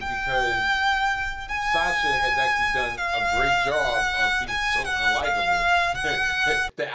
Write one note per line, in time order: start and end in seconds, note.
0.00 1.48 G5
1.48 2.97 G#5
2.97 3.71 F5
3.71 4.46 F#5
4.48 4.84 G#5
4.84 5.22 F#5
5.24 5.94 F5
5.94 6.69 F#5